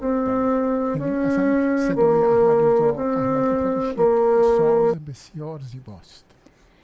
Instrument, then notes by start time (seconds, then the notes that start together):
bassoon
0.00 C4
0.98 C#4
1.95 A#3
2.96 C4
3.97 A#3